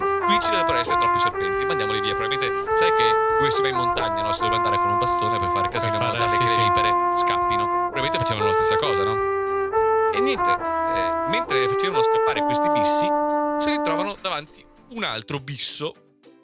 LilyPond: \new Staff \with { instrumentName = "trombone" } { \time 4/4 \tempo 4 = 136 g'8 f'8 e'4 f'4 g'4~ | g'2 a'2 | g'8 f'8 e'4 f'2~ | f'4 e'4 f'2~ |
f'2 e'4 a'4 | g'2 a'4 g'8 f'8 | e'2 g'4 a'4 | d'1 | }